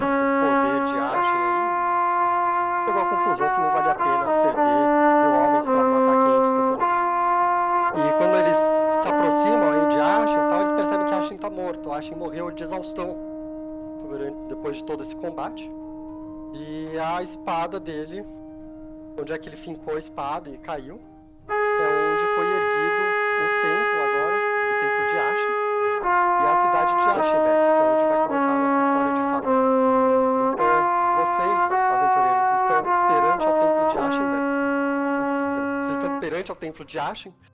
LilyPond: \new Staff \with { instrumentName = "trombone" } { \time 4/4 \tempo 4 = 53 cis'4 f'2 fis'8 f'16 dis'16 | d'4 c'4 f'4 dis'4 | d'2 dis'2~ | dis'1~ |
dis'2. gis'4~ | gis'2. f'4 | dis'4 cis'4 c'4 f'4 | fis'4 f'8 dis'8 cis'2 | }